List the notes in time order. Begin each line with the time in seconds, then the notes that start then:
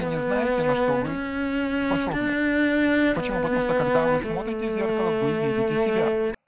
0.00 B3
1.05 C#4
2.12 D4
3.15 B3
4.23 A3